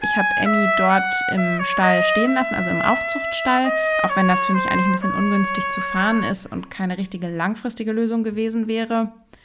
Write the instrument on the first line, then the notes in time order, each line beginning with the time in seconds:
trumpet
0.00 G#5
0.45 E5
0.89 F#5
1.36 E5
1.58 C#5
1.81 D#5
2.26 E5
3.63 D#5
4.08 C#5
4.54 C5
5.01 C#5